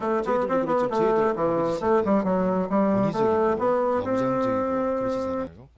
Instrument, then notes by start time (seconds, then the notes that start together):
bassoon
0.00 A3
0.25 B3
0.48 C4
0.66 B3
0.90 A3
1.35 E3
1.80 A3
2.05 G3
2.23 F#3
2.69 G3
3.12 A3
3.58 B3
4.03 C4